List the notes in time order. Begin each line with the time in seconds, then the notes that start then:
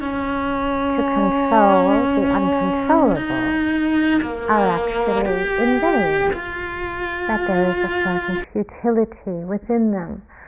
0.00 C#4
3.15 D#4
4.22 A#3
5.25 G4
6.33 F4